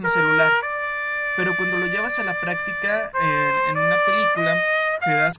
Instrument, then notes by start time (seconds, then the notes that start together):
trumpet
0.03 A#4
0.62 D5
3.12 C5
3.74 D5
4.36 D#5
5.01 F5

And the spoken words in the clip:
un celular. Pero cuando lo llevas a la práctica en, en una película, te das